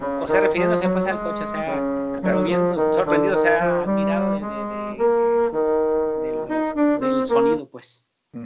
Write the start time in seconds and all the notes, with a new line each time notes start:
0.00 C#3
0.27 D#3
0.55 F3
0.83 F#3
1.08 G#3
1.65 C#3
2.22 F#3
2.49 F3
2.75 D#3
3.05 D3
3.32 D#3
3.59 F3
3.85 G3
4.40 G#3
4.98 A#3
5.51 D#3
6.48 D#4
6.75 D4
7.00 C4
7.29 A#3